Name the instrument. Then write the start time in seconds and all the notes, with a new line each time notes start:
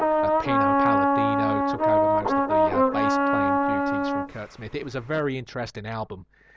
trombone
0.00 D#4
0.44 C#4
1.78 D#4
2.28 C#4
2.48 D#4
2.73 C4
2.91 C#4